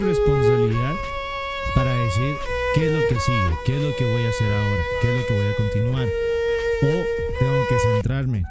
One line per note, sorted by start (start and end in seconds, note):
0.00 0.70 G#4
0.73 2.45 C#5
2.45 2.79 B4
2.79 3.14 A#4
3.14 3.49 C#5
3.51 5.95 B4
5.97 7.34 A#4
7.34 8.01 B4